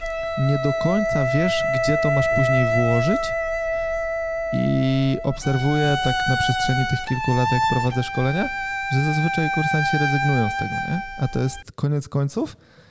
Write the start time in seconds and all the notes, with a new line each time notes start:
0.00 E5
5.40 F#5
7.06 A5
7.90 G5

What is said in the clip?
nie do końca wiesz, gdzie to masz później włożyć. I obserwuję tak na przestrzeni tych kilku lat, jak prowadzę szkolenia, że zazwyczaj kursanci rezygnują z tego, nie? A to jest koniec końców